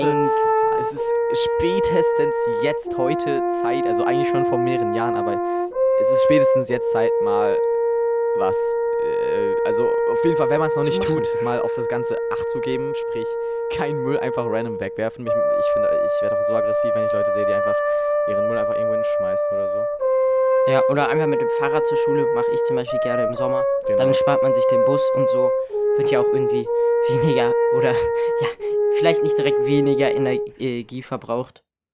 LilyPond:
\new Staff \with { instrumentName = "horn" } { \time 4/4 \tempo 4 = 63 a'4 ais'2 f'4~ | f'2 c''4 ais'4~ | ais'1~ | ais'1 |
d''1~ | d''4 c''4 ais'2 | dis''8 cis''8 c''2 gis'4 | ais'2 gis'2 | }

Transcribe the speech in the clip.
Leute, mal. es ist spätestens jetzt heute Zeit, also eigentlich schon vor mehreren Jahren, aber es ist spätestens jetzt Zeit mal was. äh, Also auf jeden Fall, wenn man es noch nicht machen. tut, mal auf das Ganze Acht zu geben, sprich keinen Müll einfach random wegwerfen. Mich, ich finde, ich werde auch so aggressiv, wenn ich Leute sehe, die einfach ihren Müll einfach irgendwo hinschmeißen oder so. Ja, oder einfach mit dem Fahrrad zur Schule, mache ich zum Beispiel gerne im Sommer. Genau. Dann spart man sich den Bus und so. Wird ja auch irgendwie weniger oder ja, vielleicht nicht direkt weniger Energie verbraucht,